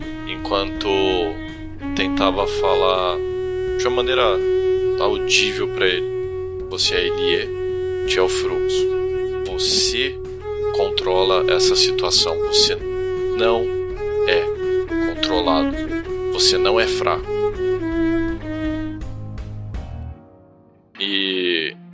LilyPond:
\new Staff \with { instrumentName = "viola" } { \time 4/4 \tempo 4 = 101 dis'2. cis'4 | gis'4 fis'2.~ | fis'2.~ fis'8 gis'8~ | gis'8 fis'2.~ fis'8~ |
fis'4. gis'4 fis'4.~ | fis'8 gis'4 fis'2 gis'8~ | gis'8 fis'8 e'8 dis'8 cis'8 dis'16 e'16 fis'4~ | fis'4 gis'8 fis'8 e'4 dis'4 | }